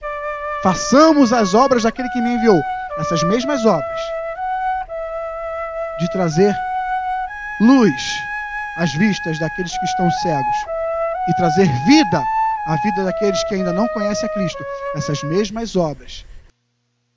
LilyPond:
\new Staff \with { instrumentName = "flute" } { \time 4/4 \tempo 4 = 124 d''2 cis''2 | fis''2 d''4 e''4~ | e''4 fis''4 e''2~ | e''4 fis''2 gis''4~ |
gis''1 | fis''4 gis''4 e''4 fis''4 | gis''4 a''4 gis''4 e''4 | dis''2 cis''2 | }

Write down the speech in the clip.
façamos as obras daquele que me enviou, essas mesmas obras, de trazer luz às vistas daqueles que estão cegos e trazer vida à vida daqueles que ainda não conhecem a Cristo, essas mesmas obras,